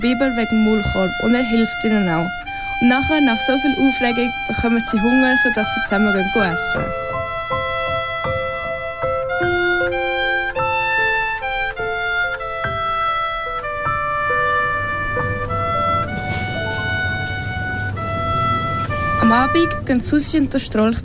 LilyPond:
\new Staff \with { instrumentName = "oboe" } { \time 4/4 \tempo 4 = 97 f''1 | g''1 | gis''4 g''8 f''8 g''8 f''8 e''4~ | e''2. f''4 |
g''4 a''4. g''8 f''4 | e''2 d''2~ | d''4 e''4 fis''2~ | fis''4 e''4. d''4. | }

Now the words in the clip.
Biber wegen Maulkorb und er hilft ihnen auch. Und nachher, nach so viel Aufregung, bekommen sie Hunger, sodass sie zusammen gehen Am Abend gehen Susi und der Strolch